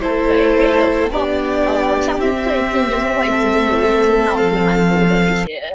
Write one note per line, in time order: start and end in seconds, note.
0.00 1.09 A3
0.00 1.09 E4
0.00 1.12 A4
0.00 1.09 C5
1.09 2.17 B3
1.09 2.20 D4
1.09 3.30 G4
1.09 2.20 D5
2.17 3.27 C4
2.17 5.47 C4
2.17 4.36 E5
3.30 4.41 A3
3.30 5.47 A4
4.36 5.47 F3
4.36 5.45 F5